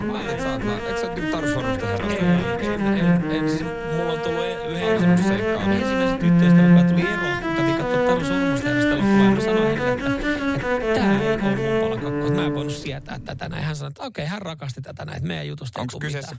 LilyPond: \new Staff \with { instrumentName = "cello" } { \time 4/4 \tempo 4 = 150 gis8 ais8 c'8 gis8 ais4 dis'8 d'8 | c'8 ais8 gis8 f8 ais8 gis8 g8 f8 | dis4 ais2. | a8 f8 g8 a8 g8 c'4 f8~ |
f4. f'4 e'4 b8~ | b8 cis'4 d'4 g4 a8~ | a8 b8 cis'8 d'8 cis'8 b8 a8 g8 | a8 g8 a4 d2 | }